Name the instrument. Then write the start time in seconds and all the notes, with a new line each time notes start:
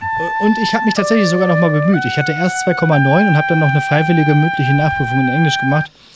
trumpet
0.00 A5
0.96 D5
1.93 F#5
2.92 G5